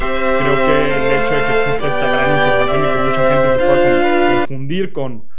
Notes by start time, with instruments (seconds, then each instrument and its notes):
0.00 cello C4, viola G4, violin C5 E5
0.89 cello A3, viola A4, violin F5
1.79 cello B3, viola G4, violin D5 G5
2.67 cello C4, violin E5
3.14 violin C5
3.59 cello D4, viola F4, violin F5
4.02 violin B4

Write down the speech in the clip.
Creo que el hecho de que exista esta gran información y que mucha gente se pueda confundir con